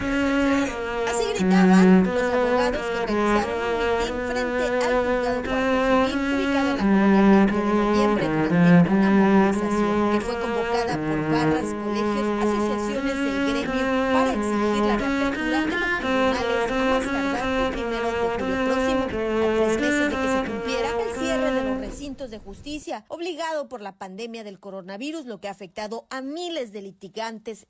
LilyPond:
\new Staff \with { instrumentName = "cello" } { \time 4/4 \tempo 4 = 88 cis'4 ais4 fis4 b4 | ais8 gis8 ais4 b2 | c'4 cis'4 g4 gis4 | dis8 f8 g4 gis4 ais4 |
dis4 gis2 cis'4 | c'4 gis4 cis'8 dis'8 f'8 c'8 | ais8 c'8 cis'8 c'8 ais4 c'4 | a4 d'8 c'8 ais4 c'4 | }